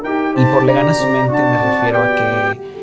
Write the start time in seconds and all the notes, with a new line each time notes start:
0.00 D#4 G4 A#4 G5
0.34 C5 A5
0.64 D4 D5 A#5
0.98 C4
1.28 D4 F#4 A5
1.61 C4
1.91 B3 G4 G5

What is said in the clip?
Y por le gana su mente me refiero a que